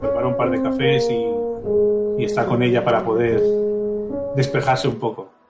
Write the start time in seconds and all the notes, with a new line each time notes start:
0.01 C#4
0.41 C4
0.81 A#3
1.64 G#3
2.44 F#3
3.30 G#3
4.09 C#4